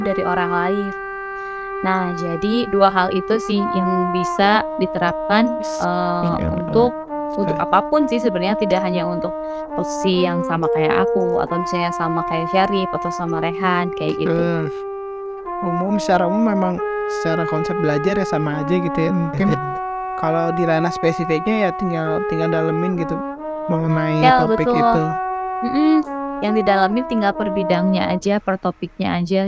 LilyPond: \new Staff \with { instrumentName = "trombone" } { \time 4/4 \tempo 4 = 68 g'1 | f'4 dis'2. | d'4 dis'2 d'8 c'8 | ais4 f'2 g'4~ |
g'4. f'8 dis'4 gis'4~ | gis'4 cis'4 fis'2~ | fis'4 gis'4 cis'8 dis'8 e'4 | fis'4. cis'8 fis'8 e'8 dis'4 | }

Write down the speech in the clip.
dari orang lain. Nah, jadi 2 hal itu sih yang bisa diterapkan, eee, Iya, untuk untuk apa pun sih sebenarnya, tidak hanya untuk posisi yang sama kayak aku atau misalnya sama kayak Syarif atau sama Rehan, kayak gitu. Eee, umum secara umum memang secara konsep belajar ya sama aja gitu ya. Mungkin kalau di ranah spesifiknya ya tinggal tinggal dalemin gitu mengenai Ya, topik betul. itu. Mhm, yang didalamin tinggal per bidangnya aja, per topiknya aja,